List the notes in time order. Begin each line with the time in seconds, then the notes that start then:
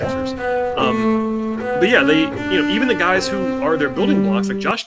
0.00 C4
0.37 B3
0.80 A3
1.60 B3
1.93 C#4
2.36 D4
3.17 C4
3.96 G3